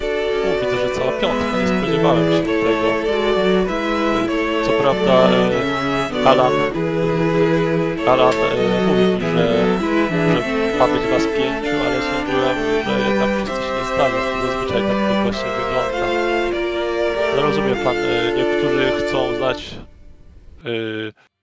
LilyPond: <<
  \new Staff \with { instrumentName = "violin" } { \time 4/4 \tempo 4 = 98 d''2 e''4. d''8 | cis''4 d''4 e''4 cis''4 | d''4 e''4 d''8 cis''8 b'4~ | b'4 cis''4 dis''4 e''4~ |
e''2. f''4 | g''2 e''2 | d''4 e''4 f''4 d''4~ | d''4 f''4 d''2 | }
  \new Staff \with { instrumentName = "violin" } { \time 4/4 a'4 b'2 a'8 gis'8 | a'2 b'4 a'4~ | a'4. gis'8 fis'4 gis'4~ | gis'4 a'2 gis'8 a'8 |
b'8 gis'8 a'2. | g'8 a'8 b'4 c''2 | b'4 c''2 ais'4~ | ais'4 a'2. | }
  \new Staff \with { instrumentName = "viola" } { \time 4/4 fis'2 b4 e'4~ | e'4 fis'4 e'2 | a8 b8 cis'4 b8 a8 e'4~ | e'2 fis'4 b4 |
e'8 d'8 c'8 d'8 e'8 cis'8 d'4~ | d'4 g'2.~ | g'2 f'2 | g'4 f'2. | }
  \new Staff \with { instrumentName = "cello" } { \time 4/4 d'8 cis'8 b8 a8 gis8 fis8 e4 | a4 gis8 fis8 gis4 a4 | fis4 cis4 d4 e4~ | e4 a4 fis4 e8 fis8 |
gis8 e8 a8 b8 cis'8 a8 d'8 c'8 | b8 a8 g4 c'2 | g4 ais4 a4 ais4 | a8 g8 d'2. | }
>>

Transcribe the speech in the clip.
U, widzę, że cała piątka, nie spodziewałem się tego. E, Co prawda e, Alan, Alan mówił mi, że, że ma być was pięciu, ale sądziłem, że jednak wszyscy się nie stawią, bo zazwyczaj tak to właśnie wygląda. No, rozumie pan, e, niektórzy chcą znać e,